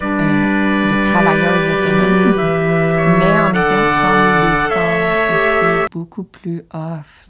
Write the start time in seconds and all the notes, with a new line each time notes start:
0.00 G3 D4 B4 D5
1.16 G4
1.77 F#3
2.36 E3 E5
2.96 C#5
3.51 D3 A4 D5 F#5
4.69 A3 C#5 E5
5.29 G4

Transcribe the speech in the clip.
euh, de travailleuses autonomes mais en essayant de prendre des temps aussi beaucoup plus off.